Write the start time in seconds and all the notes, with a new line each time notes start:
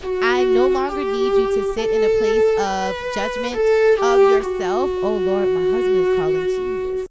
0.02 F#4
0.88 G4
1.77 A4
2.65 B4
3.53 A4
3.97 G4
4.41 F#4